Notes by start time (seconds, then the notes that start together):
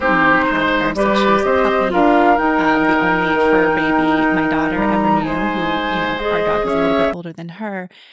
0.00 C4 D#4 G4 C5
0.46 G#3 C5
0.94 G3 G4 B4 D5
1.43 C4 C5 D#5
1.88 D4 F4 A#4 F5
2.37 D#4 G5
3.33 D#3
3.78 D#4
4.75 G3 A#5
5.23 G#3 C5 G#5
6.18 G#4 D#5
6.63 C#4 C#5 E5